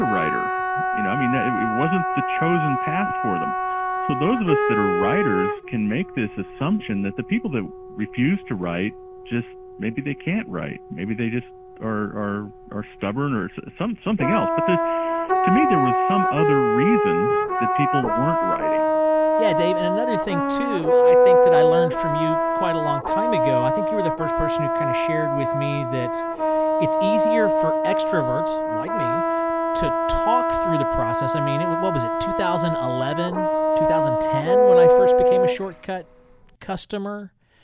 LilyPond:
\new Staff \with { instrumentName = "trombone" } { \time 4/4 \tempo 4 = 54 fis'1 | gis'4 fis'2.~ | fis'1~ | fis'8. e'4 fis'4 gis'4 fis'16~ |
fis'16 e'8 dis'4. cis'8 b4 e'16~ | e'8. dis'4 e'2 dis'16~ | dis'2 e'2~ | e'2 dis'4 b4 | }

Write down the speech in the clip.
a writer. You know, I mean, it wasn't the chosen path for them. So those of us that are writers can make this assumption that the people that refuse to write just maybe they can't write. Maybe they just are are are stubborn or some something else. But there's to me there was some other reason that people weren't writing. Yeah, Dave, and another thing too, I think that I learned from you quite a long time ago. I think you were the first person who kind of shared with me that it's easier for extroverts like me to talk through the process. I mean, it, what was it, 2011 2010 when I first became a shortcut customer.